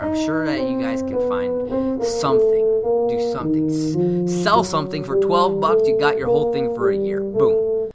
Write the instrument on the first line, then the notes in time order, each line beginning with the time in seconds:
tuba
0.00 D#4
0.57 C4
1.12 B3
1.70 C4
1.99 A#3
2.28 A3
2.83 A#3
3.40 D#3
3.93 F3
4.53 F#3
5.10 G3
5.66 A3
6.24 A#3
6.79 G3
7.33 A3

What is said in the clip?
I'm sure that you guys can find something. Do something. S- sell something for twelve bucks. You got your whole thing for a year. Boom.